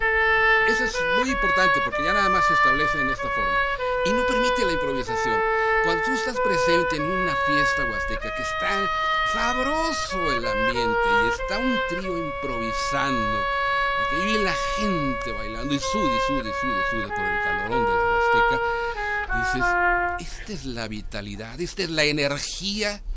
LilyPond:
\new Staff \with { instrumentName = "oboe" } { \time 4/4 \tempo 4 = 95 a'4. b'8 cis''4 d''4~ | d''4 cis''4 b'2 | a'2 b'4 cis''4~ | cis''4 dis''2. |
cis''8 c''8 ais'4 c''4 cis''4~ | cis''1~ | cis''4 c''4 cis''4 gis'4 | ais'2 gis'8 fis'8 f'4 | }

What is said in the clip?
Eso es muy importante porque ya nada más se establece en esta forma. Y no permite la improvisación. Cuando tú estás presente en una fiesta huasteca que está sabroso el ambiente y está un trío improvisando, que vive la gente bailando y sude, y sude, y sude, y sude por el calorón de la huasteca, dices, esta es la vitalidad, esta es la energía,